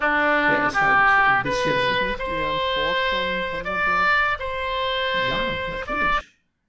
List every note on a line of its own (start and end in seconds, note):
0.00 0.72 D4
0.73 1.44 G4
1.44 2.17 B4
2.19 3.64 C5
3.64 4.37 D5
4.39 5.85 C5
5.86 6.21 D5